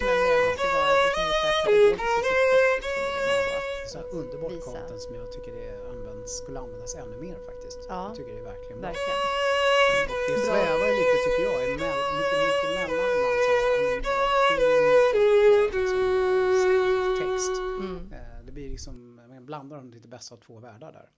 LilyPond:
\new Staff \with { instrumentName = "violin" } { \time 4/4 \tempo 4 = 107 b'4 cis''4 dis''4 gis'8 ais'8 | c''4 cis''2 b'4~ | b'1~ | b'1 |
cis''2 b'2~ | b'4 cis''2 b'4~ | b'4 cis''4 b'4 gis'4 | fis'1 | }